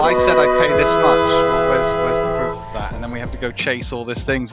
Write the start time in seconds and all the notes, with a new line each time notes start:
0.00 B3 F#4 B4 D#5
0.67 E3 G#4 E5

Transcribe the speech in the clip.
I said I'd pay this much. Well, where's where's the proof of that? And then we have to go chase all these things.